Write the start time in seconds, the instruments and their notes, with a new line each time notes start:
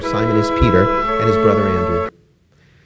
0.00 double bass G#3, viola E4, saxophone B4, oboe E5
1.03 double bass A3, viola A4, saxophone C#5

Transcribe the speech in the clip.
Simon is Peter and his brother Andrew.